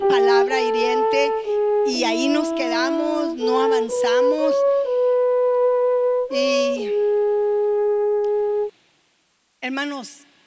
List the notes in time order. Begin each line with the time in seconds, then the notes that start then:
0.00 G4
0.48 A4
1.44 G#4
1.94 E4
3.39 A4
3.88 B4
4.37 C#5
4.85 B4
6.29 C#5
6.77 G#4